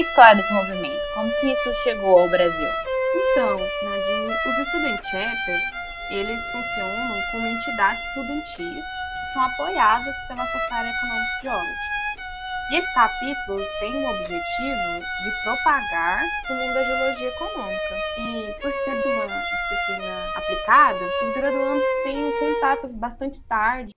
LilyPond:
\new Staff \with { instrumentName = "violin" } { \time 4/4 \tempo 4 = 84 e''4 d''2 e''4 | c''4 d''4 e''8 f''8 g''4 | f''1 | fis''2~ fis''8 e''8 fis''4 |
gis''4 fis''2 dis''4 | f''4 fis''4 gis''4 f''4 | dis''2 cis''4 f''4 | dis''4 cis''4 c''4 ais'4 | }